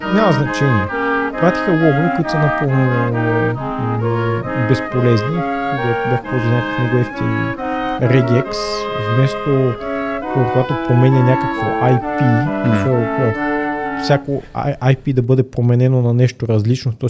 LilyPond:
<<
  \new Staff \with { instrumentName = "flute" } { \time 4/4 \tempo 4 = 135 dis''4 c''4 ais'8 gis'8 dis''4 | f''4 dis''4 c''4 ais'4 | gis'4 cis''4 dis''2 | f''4 g''4 gis''2~ |
gis''4 fis''4 e''4 dis''4~ | dis''2 e''4 fis''4 | gis''4 a''4 g''4 fis''4 | e''2 fis''2 | }
  \new Staff \with { instrumentName = "oboe" } { \time 4/4 ais'4 gis'4 g'4 gis'4~ | gis'4 g'4 gis'4 g'4 | dis'4 ais'4 gis'4 c''4 | cis''2 c''2 |
cis''4 dis''4 gis'8 ais'8 c''4~ | c''2 cis''4 b'4~ | b'4 cis''2 a'4 | b'4 a'2. | }
  \new Staff \with { instrumentName = "clarinet" } { \time 4/4 dis'2 cis'4 dis'4 | cis'8 c'8 ais4 c'8 cis'8 dis'4 | c'4 f'4 dis'4 gis'4~ | gis'4 ais'4 dis'2 |
e'4 dis'4 e'8 fis'8 gis'4~ | gis'2. fis'4 | e'2. d'4~ | d'4 cis'4 d'4 cis'4 | }
  \new Staff \with { instrumentName = "bassoon" } { \time 4/4 g4 gis4 ais4 c'4 | cis'4 dis'4 gis4 dis4 | gis4 ais4 c'4 gis4 | cis'4 ais4 gis2 |
cis'4 c'4 cis'4 gis4~ | gis2 cis'4 dis'4 | e'4 cis'4 a4 d'4 | g4 a4 d2 | }
>>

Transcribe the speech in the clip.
Няма значение. Пратиха логове, които са напълно м- безполезни. Бяха ползвали някакъв много ефтин regex, вместо когато променя някакво IP, mm. Всяко IP да бъде променено на нещо различно, т.е.